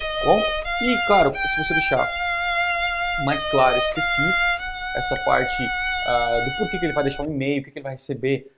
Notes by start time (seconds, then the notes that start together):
0.00 D#5
0.64 F5
1.34 G5
1.96 F5
3.28 D#5
3.95 F5
4.59 F#5